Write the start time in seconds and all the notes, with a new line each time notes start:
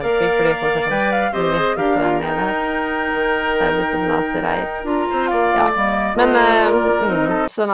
0.00 A#3 A#4 D5 F5
0.87 G3 B4 G5
1.11 F5
1.31 C4 G4 C5 D#5
1.55 G#4
1.76 D4 G4 A#4 F5
2.00 F4
2.21 D#4 G5
3.13 D#3
4.43 D#4
4.84 D4 F4 A#5
5.10 C4 C5
5.26 A#3 D5 F5
5.54 A3
5.73 G3 A#3 D#5
6.14 A3 F4 C5
6.60 A#3 A#4 D5
7.05 C4 D#4 D#5
7.28 A4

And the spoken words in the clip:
verdenskrig, fordi folk var sånn Men vi har ikke lyst til å være med i det her. Det er blitt et nazireir. Ja. Men uh, mm, sånn